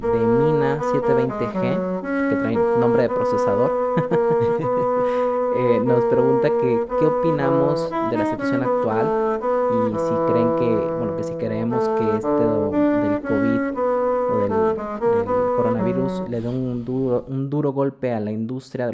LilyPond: \new Staff \with { instrumentName = "bassoon" } { \time 4/4 \tempo 4 = 118 ais4. b8 ais8 gis8 fis4 | cis'4 ais4 b2 | ais4 b2~ b8 ais8~ | ais4. b4 e4 e'8 |
dis'8 cis'8 b8 a4 b4 e8~ | e2. a4 | d4 d'4 cis'4 b4~ | b8 a8 gis8 ais8 b4 fis4 | }